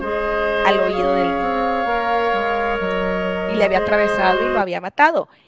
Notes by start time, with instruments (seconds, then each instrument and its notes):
0.00 bassoon G#3, clarinet G#4, oboe C5, flute D#5
0.91 bassoon C#4, oboe C#5, flute F5
1.40 bassoon C4
1.84 bassoon A#3, clarinet A#4
2.33 bassoon G#3
2.78 bassoon F#3, flute D#5
3.71 bassoon G#3, clarinet G#4, oboe C5
4.17 clarinet F#4